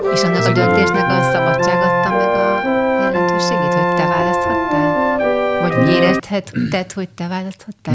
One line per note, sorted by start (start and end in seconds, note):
0.00 0.52 G3
0.00 0.55 G4
0.00 0.30 C5
0.00 0.55 E5
0.31 0.56 A#4
0.54 1.06 F3
0.54 0.82 C4
0.54 0.93 A4
0.54 0.94 F5
0.82 1.33 F4
0.93 1.06 A#4
0.93 1.58 G5
1.06 1.57 C3
1.06 2.10 C5
1.34 1.60 E4
1.57 2.09 F3
1.57 2.63 F4
1.57 2.09 A5
2.09 2.62 A#3
2.09 2.62 D5
2.09 3.12 G5
2.62 3.13 C4
2.62 3.14 E4
2.62 4.70 C5
3.12 4.16 F3
3.12 5.20 F4
3.12 5.19 A5
4.18 4.44 F4
4.45 4.67 E4
4.67 4.93 D4
4.67 5.71 D5
4.94 5.20 C4
5.19 5.73 B3
5.19 6.20 G4
5.19 5.70 G5
5.70 6.20 C4
5.70 6.20 C5
5.70 6.20 D#5